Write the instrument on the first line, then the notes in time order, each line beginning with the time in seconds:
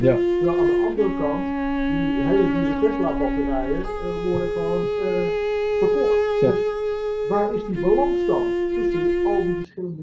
viola
0.00 F4
0.96 C#4
3.84 G#4
7.75 F4